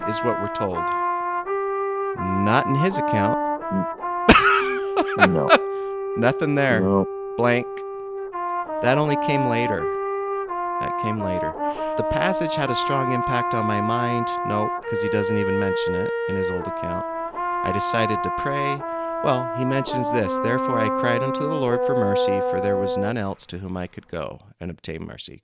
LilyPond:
\new Staff \with { instrumentName = "trombone" } { \time 4/4 \tempo 4 = 83 e'4 f'4 g'4 f'4 | d'4 e'8 f'8 g'2~ | g'2.~ g'8 f'8 | dis'8 d'4 g'4 f'4 dis'8 |
d'16 dis'4~ dis'16 f'2~ f'8~ | f'8 ais'2~ ais'8 e'4 | f'2 e'4. d'8 | c'2 b2 | }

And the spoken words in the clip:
Is what we're told. Not in his account. No. Nothing there. No. Blank. That only came later. That came later. The passage had a strong impact on my mind. No, because he doesn't even mention it in his old account. I decided to pray. Well, he mentions this Therefore I cried unto the Lord for mercy, for there was none else to whom I could go and obtain mercy.